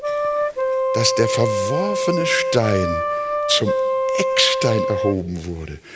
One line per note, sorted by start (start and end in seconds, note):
0.00 0.51 D5
0.55 2.60 C5
2.60 3.62 D5
3.64 5.15 C5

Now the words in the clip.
dass der verworfene Stein zum Eckstein erhoben wurde,